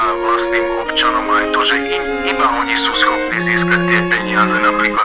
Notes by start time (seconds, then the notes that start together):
0.00 A#3 F4 A#4 C#5
0.84 C4 D#4 D#5
1.23 G#4
1.68 C#4 F5
2.09 C4
2.48 A#3 A#4 F#5
2.91 D#4 C5
3.31 F3 F4 C#5 G#5
4.14 F#3 D#4 C5
4.57 G#3